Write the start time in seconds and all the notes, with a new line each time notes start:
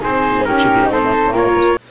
0.00 C4 D#4 G#4 C5
0.44 C#4 G4 A#4
0.89 C4 A4 C5
1.32 A#3 F4 A#4 C#5